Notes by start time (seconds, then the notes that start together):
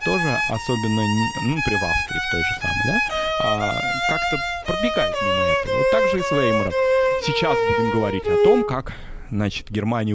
0.00 G#5
0.54 A#5
1.56 G#5
2.08 F#5
2.60 G#5
3.09 D#5
3.60 F5
4.65 D#5
5.13 C#5
5.65 C5
6.18 C#5
6.70 C5
7.21 A#4
8.22 G#4